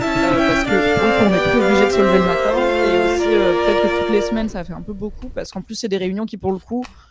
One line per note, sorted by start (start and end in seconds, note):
0.00 0.65 C#4
0.00 0.63 E4
0.00 0.64 E5
0.00 0.32 A5
0.37 0.67 G5
0.64 0.97 D4
0.64 1.26 A4
0.64 1.90 D5
0.64 1.30 F5
0.97 1.28 C4
1.26 1.90 B3
1.26 2.51 G4
1.26 1.60 G5
1.60 1.92 F5
1.90 2.21 C4
1.90 3.17 C5
1.90 2.55 E5
2.26 2.54 A#3
2.51 3.16 A3
2.51 4.41 F4
2.51 3.19 F5
3.16 4.43 A#3
3.16 4.44 A#4
3.16 4.46 D5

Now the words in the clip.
Euh, Parce que pour le coup, on n'est plus obligé de se lever le matin. Et aussi, euh, peut-être que toutes les semaines, ça fait un peu beaucoup. Parce qu'en plus, c'est des réunions qui, pour le coup,